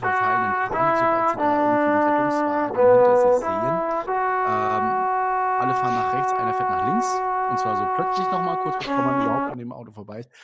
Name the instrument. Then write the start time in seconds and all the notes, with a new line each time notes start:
trombone
0.03 F#4
0.72 E4
1.37 D4
2.75 B3
3.41 E4
4.06 F#4
8.85 C#4